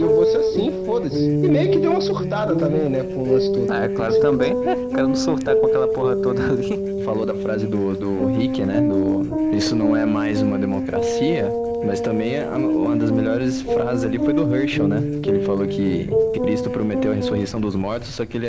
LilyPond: \new Staff \with { instrumentName = "tuba" } { \time 4/4 \tempo 4 = 110 a4 fis4 d4 g4 | fis8 e8 fis4 g4. a8 | b4 c'4 a4 g4~ | g2. c'4 |
d'4 dis'4 d'4 c'4 | ais2. dis'8 d'8 | c'4 ais8 c'8 d'4 d4 | g4. a8 b4 c'8 b8 | }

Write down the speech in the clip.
eu vou ser assim, foda-se. E meio que deu uma surtada também, né, com o lance todo. Ah, é claro também, né? O cara não surtar com aquela porra toda ali. Falou da frase do, do Rick, né? Do isso não é mais uma democracia. Mas também a- uma das melhores frases ali foi do Herschel, né? Que ele falou que Cristo prometeu a ressurreição dos mortos, só que ele